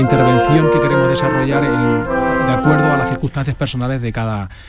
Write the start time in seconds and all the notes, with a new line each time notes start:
0.00 A3 F4 C5 F5
0.31 A#3
0.44 A3
0.60 A#3 A#4 D5
0.89 F3 C5
1.16 D#4 A4
1.45 A#2 D4 F4 A#4
2.04 E3 C4 G4 C5
2.61 F3 F4 A4